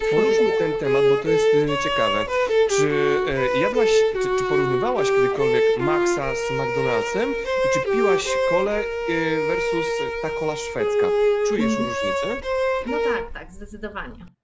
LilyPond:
\new Staff \with { instrumentName = "violin" } { \time 4/4 \tempo 4 = 145 a'2 gis'4 a'4 | cis''4. b'8 a'8 g'8 fis'4 | b'4 a'4 fis'2 | g'4 a'4 f'4 ais'4~ |
ais'2 c''4 g'4 | c''4 ais'2.~ | ais'2 gis'2 | cis''2 c''4 ais'4 | }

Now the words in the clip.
Poruszmy ten temat, bo to jest e, ciekawe. Czy jadłaś, czy, czy porównywałaś kiedykolwiek Maxa z McDonald'sem i czy piłaś kole versus ta kola szwedzka? Czujesz mm. różnicę? No tak, tak, zdecydowanie.